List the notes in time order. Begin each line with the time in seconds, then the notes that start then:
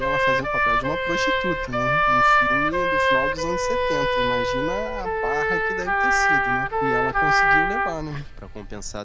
0.00 C5
0.43 D5
0.83 C5
1.72 D5
2.72 C5
3.37 B4
5.04 A4
5.85 G4
6.71 A4
7.13 G4